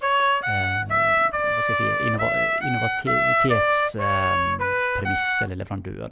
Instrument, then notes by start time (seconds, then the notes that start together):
trumpet
0.01 C#5
0.42 F#5
0.89 E5
1.31 D5
2.18 E5
2.60 F#5
3.06 E5
3.48 D5
3.98 C#5
4.59 B4
5.04 F#5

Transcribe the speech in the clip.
eh, hva skal jeg si, innova innovativitetspremiss eh, eller leverandør.